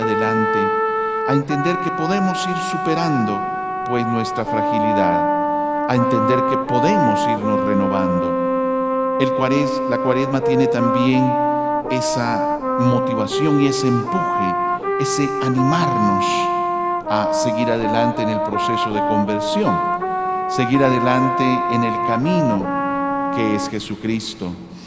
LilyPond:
\new Staff \with { instrumentName = "trombone" } { \time 4/4 \tempo 4 = 81 a'2 fis'2~ | fis'2 d'2 | c'4 d'4 c'2~ | c'2 ais8 c'8 d'4 |
dis'8 d'8 c'4 g'4 f'4 | g'4 f'2 dis'4 | d'8 dis'8 f'8 d'8 dis'8 f'8 fis'4 | f'2 dis'8 cis'4. | }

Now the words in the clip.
adelante, a entender que podemos ir superando pues nuestra fragilidad, a entender que podemos irnos renovando. El la cuaresma tiene también esa motivación y ese empuje, ese animarnos a seguir adelante en el proceso de conversión, seguir adelante en el camino que es Jesucristo